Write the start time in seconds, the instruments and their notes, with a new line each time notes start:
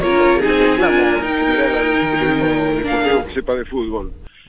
0.00 cello A#3, viola F4, violin A#4 C#5
0.39 cello C4, viola D#4, violin G#4 G#5
0.78 cello D4, viola F4, violin A#4
1.20 cello D#4, viola D#4, violin G5
2.01 cello D#3
2.81 cello A#3, viola D4, violin F5
3.02 violin G#4